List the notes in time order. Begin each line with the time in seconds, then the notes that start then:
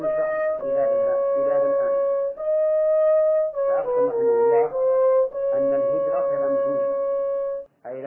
0.00 D#5
0.59 C#5
2.36 D#5
3.53 C#5
3.84 B4
4.10 A#4
4.71 C5
5.31 C#5